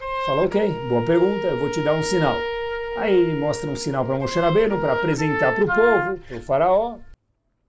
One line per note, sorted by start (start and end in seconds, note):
0.00 0.47 C5
0.49 4.20 A#4
4.20 4.67 C5
4.69 5.16 A#4
5.18 5.64 A4
5.67 6.14 F4